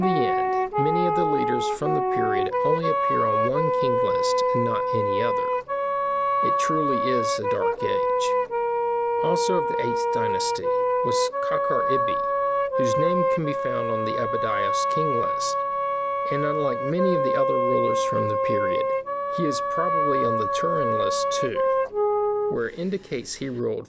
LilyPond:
\new Staff \with { instrumentName = "saxophone" } { \time 4/4 \tempo 4 = 85 fis'4 gis'4. fis'4 b'8 | cis''4 b'2. | cis''2~ cis''8 b'16 ais'16 b'4 | ais'2. b'4 |
cis''2 c''4 cis''4~ | cis''1 | c''2. cis''4~ | cis''2~ cis''8 c''8 gis'4 | }